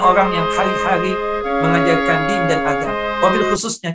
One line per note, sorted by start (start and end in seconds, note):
0.00 1.43 G#3
0.00 3.19 G#4
0.00 1.44 C5
0.00 1.43 D#5
1.43 2.13 C#4
1.43 2.86 C#5
1.43 2.84 F5
2.13 2.85 C#3
2.84 3.56 G#3
2.84 3.56 C5
2.84 3.56 D#5
3.21 3.56 F#4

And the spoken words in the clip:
orang yang hari-hari mengajarkan din dan agama. Wabil khususnya